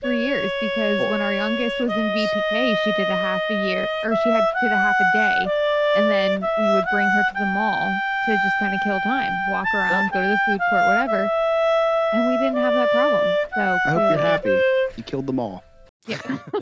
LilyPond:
\new Staff \with { instrumentName = "clarinet" } { \time 4/4 \tempo 4 = 129 cis''1 | dis''1~ | dis''8. e''4 fis''2 d''16~ | d''4.~ d''16 e''4 fis''4 g''16~ |
g''1~ | g''8. a''4 g''4 f''4 e''16~ | e''2. d''4~ | d''4 fis''4 e''8 d''8 c''4 | }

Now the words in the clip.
three years, because when our youngest was in VPK, she did a half a year, or she had did a half a day, and then we would bring her to the mall to just kind of kill time, walk around, Well- go to the food court, whatever, and we didn't have that problem. So I hope you're happy. You killed them all. Yeah.